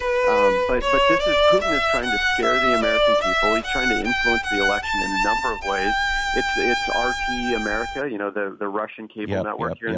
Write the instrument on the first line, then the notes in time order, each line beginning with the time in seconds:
violin
0.00 B4
0.81 C#5
1.19 D5
1.61 E5
2.03 F#5
2.42 E5
2.82 D5
3.21 E5
3.64 F#5
4.04 G5
4.43 F#5
4.82 A5
5.61 G5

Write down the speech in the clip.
Um, but but this is Putin is trying to scare the American people. He's trying to influence the election in a number of ways. It's it's RT America, you know, the the Russian cable Yep, network yep, here in